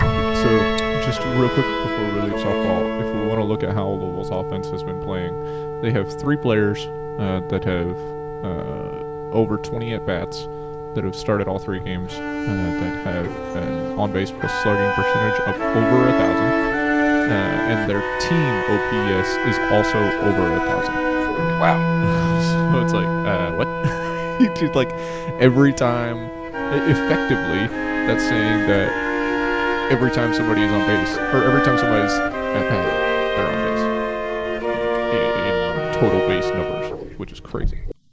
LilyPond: <<
  \new Staff \with { instrumentName = "clarinet" } { \time 4/4 \tempo 4 = 52 e''2 cis''4 fis''4~ | fis''1~ | fis''1~ | fis''8 g''4 e''4 fis''8 g''8 a''8~ |
a''8 g''4 fis''4 gis''4.~ | gis''2. g''4 | gis''2 g''4. f''8 | dis''2 d''4 dis''4 | }
  \new Staff \with { instrumentName = "oboe" } { \time 4/4 cis''4 b'4 a'2~ | a'1~ | a'1~ | a'8 b'4 a'2 b'8~ |
b'1~ | b'2. ais'4 | gis'4 ais'4. c''8 d''4 | c''2 ais'2 | }
  \new Staff \with { instrumentName = "cello" } { \time 4/4 a'4 e'2 d'4~ | d'1~ | d'1~ | d'4. e'4 d'8 e'8 fis'8~ |
fis'4 e'4 dis'8 e'4.~ | e'1 | dis'4 f'4 dis'4 d'4 | g'4 f'2 fis'4 | }
  \new Staff \with { instrumentName = "double bass" } { \time 4/4 a4 gis4 a4 d4~ | d1~ | d2~ d8 d'4 c'8~ | c'8 b4 cis'4 d'4 dis'8~ |
dis'8 e'4 b4 e4.~ | e2 e'4 cis'4 | c'4 d'4 dis'4 b4 | c'8 ais8 a4 ais4 dis4 | }
>>